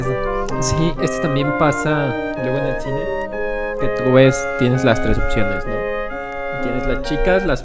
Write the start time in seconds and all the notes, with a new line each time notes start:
0.00 G3 G4 B4 D5
0.25 F4
0.47 C3 D#4 G4 C5
0.96 C4 G4 C5 D#5
1.39 D4 F4 F5
1.64 A#4
1.88 D#4 G5
2.13 D4
2.35 C4 C5 G#5
2.59 A#3
2.83 G#3 C#5 A#5
3.04 G3
3.28 G#3 C5 G#5
3.78 G#4 D#5
4.19 C#4 C#5 F5
4.70 C4 D#5 F#5
5.15 C#4 C#5 F5
5.63 G#3 C5 D#5
6.09 C#4 C#5 F5
6.58 C4
7.02 A#3 A#4 G5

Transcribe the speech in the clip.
eso. Sí, esto también pasa luego en el cine, que tú ves, tienes las tres opciones, ¿no? Y Tienes las chicas, las